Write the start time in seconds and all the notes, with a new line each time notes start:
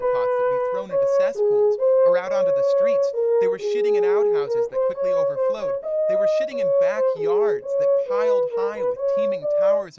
0.00 B4
0.89 C#5
1.35 G#4
1.78 C5
2.23 C#5
3.13 A#4
3.59 G#4
4.47 A#4
4.72 C5
4.94 C#5
5.34 C5
5.58 C#5
5.82 D#5
6.50 C#5
6.95 C5
7.16 G#4
7.62 C#5
8.06 B4
8.50 A#4
8.75 B4
8.96 C#5
9.42 D5